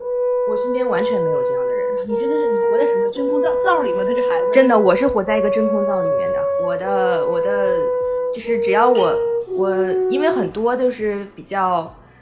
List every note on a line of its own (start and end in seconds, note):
0.00 2.08 B4
2.08 3.13 A#4
3.15 5.23 B4
5.23 6.81 C#5
6.83 8.41 B4
8.44 9.47 A#4
9.47 10.53 F#4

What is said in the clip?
我身边完全没有这样的人。你真的是你活在什么真空罩罩里吗？他这孩子真的，我是活在一个真空罩里面的。我的我的就是只要我我，因为很多就是比较